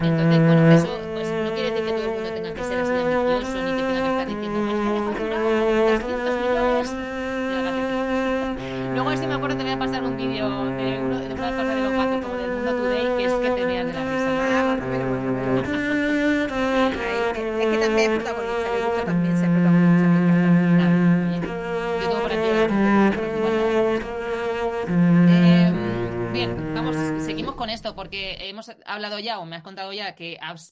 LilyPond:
\new Staff \with { instrumentName = "cello" } { \time 4/4 \tempo 4 = 70 e4 a2 b4 | c'4 gis4 a4 b4 | c'2 c2~ | c4~ c16 c'4 b4.~ b16~ |
b16 c'4 c4 d'4 c'8 ais16~ | ais16 a4 ais4 f4.~ f16~ | f4 ais4 a8 g8 a4 | ais4 f4 ais,4 dis4 | }